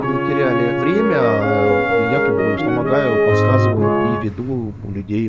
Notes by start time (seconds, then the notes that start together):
0.00 C#3 C#4 F4 C#5
0.92 F#3 A#4
1.20 D#5
1.40 C#4 G#4 F5
1.67 B3
1.88 A#3 A#4
2.13 G#3
2.36 F#3 D#5
2.57 D#3 F#4 F5
2.67 F#5
2.81 G#3 G#4 D#5
3.28 G#2 C4
3.54 F#4
3.75 C#3 G#3 F4 C#5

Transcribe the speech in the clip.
не теряли время, э, я как бы помогаю, подсказываю и веду у людей.